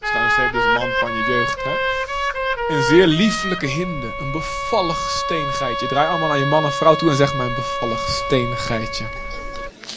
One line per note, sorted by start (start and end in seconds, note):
0.02 0.53 G#4
0.53 0.79 A#4
0.80 1.05 C5
1.05 1.56 C#5
1.56 2.07 C5
2.07 2.33 C#5
2.34 2.56 C5
2.56 3.08 A#4
3.10 3.62 D#5
3.62 9.70 C#5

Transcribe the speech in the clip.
Schuine streep dus man van je jeugd. Hè? Een zeer lieflijke hinde. Een bevallig steengeitje. Draai allemaal naar je man en vrouw toe en zeg maar een bevallig steengeitje.